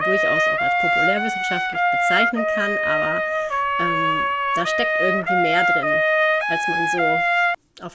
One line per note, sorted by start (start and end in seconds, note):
0.00 0.58 D#5
0.58 1.15 F5
1.15 1.74 F#5
1.74 2.32 F5
2.35 3.50 D#5
3.50 4.64 C#5
4.64 5.22 D#5
5.26 5.82 F5
5.82 6.40 D#5
6.41 6.98 G#5
6.98 7.55 F5